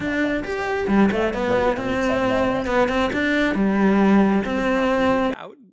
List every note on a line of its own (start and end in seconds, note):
0.00 0.43 D4
0.43 0.87 G4
0.87 1.09 G3
1.11 1.33 A3
1.33 1.77 B3
1.77 2.65 C4
2.66 2.88 B3
2.88 3.10 C4
3.13 3.55 D4
3.55 4.43 G3
4.44 5.33 C4